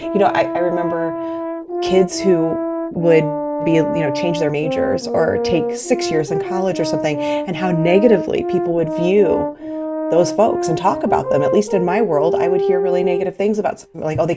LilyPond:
\new Staff \with { instrumentName = "horn" } { \time 4/4 \tempo 4 = 144 e'1 | f'4 e'2 d'4~ | d'2. c'4 | ais2 f'4 g'8 f'8 |
dis'4 d'4 dis'2 | f'4 dis'4 d'4 dis'4~ | dis'4 f'4 dis'8 g'8 c''4 | ais'8 gis'8 g'2. | }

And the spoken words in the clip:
You know i, I remember kids who would be you know change their majors or take six years in college or something and how negatively people would view those folks and talk about them. At least in my world, I would hear really negative things about like, oh, they